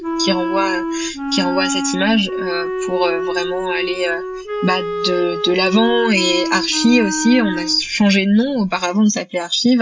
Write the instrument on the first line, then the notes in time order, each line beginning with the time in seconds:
clarinet
0.00 E4
1.12 C#4
2.24 F#4
4.45 G#4
5.57 F#4
6.12 E4
6.68 D#4